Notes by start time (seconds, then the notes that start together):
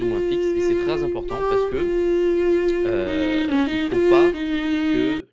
0.00 F4
1.29 G4
1.77 F4
3.06 D#4
3.49 C#4
3.66 D#4
3.92 F4
4.33 D#4